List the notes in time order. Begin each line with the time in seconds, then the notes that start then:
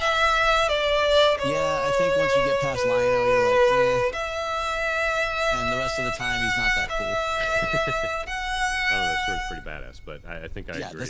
0.00 E5
0.68 D5
1.38 C#5
2.74 B4
4.12 E5
6.18 F#5
6.89 E5
8.26 F#5